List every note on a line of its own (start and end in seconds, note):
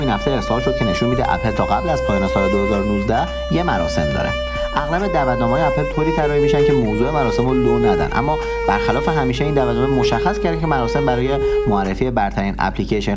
0.00 1.22 D5
1.22 3.10 C5
3.13 5.00 D5
5.01 5.92 C5
5.92 6.21 A#4
6.21 6.84 A4
6.85 7.48 A#4
7.49 8.09 G#4
8.09 9.34 A#4
9.36 10.61 G#4
10.63 11.24 A#4
11.24 11.86 G#4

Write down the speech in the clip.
این هفته ارسال شد که نشون میده اپل تا قبل از پایان سال 2019 یه مراسم داره. اغلب دعوتنامه اپل طوری طراحی میشن که موضوع مراسم رو لو ندن. اما برخلاف همیشه این دعوتنامه مشخص کرده که مراسم برای معرفی برترین اپلیکیشن